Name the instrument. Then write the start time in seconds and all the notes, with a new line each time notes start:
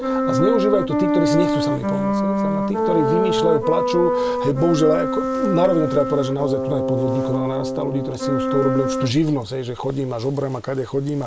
bassoon
0.00 C4
0.88 D4
1.81 G3
2.72 A3
3.60 B3
4.54 C4
6.36 C3
8.17 C4